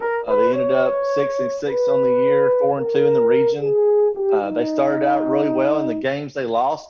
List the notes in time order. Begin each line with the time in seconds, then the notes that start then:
0.00 A#4
0.27 B4
0.52 C#5
1.66 B4
2.76 A#4
3.58 G#4
4.15 G4
4.41 D#4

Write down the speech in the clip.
Uh, they ended up six and six on the year, four and two in the region. Uh, they started out really well in the games they lost.